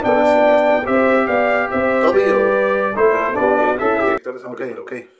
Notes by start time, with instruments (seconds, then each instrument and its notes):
0.00 tuba B3, trombone D4, horn D5, trumpet G5
0.84 tuba C4, trombone G4, horn C5, trumpet E5
1.27 tuba B3, horn D5, trumpet F5
1.70 tuba C4, horn C5, trumpet E5
2.10 tuba G3, horn B4, trumpet D5
2.95 tuba A3, trombone E4, horn A4, trumpet C5
3.33 tuba B3, trombone D4, horn G4, trumpet D5
3.58 horn F#4
3.78 tuba C#4, horn E4, trombone A4, trumpet E5
4.00 trombone G4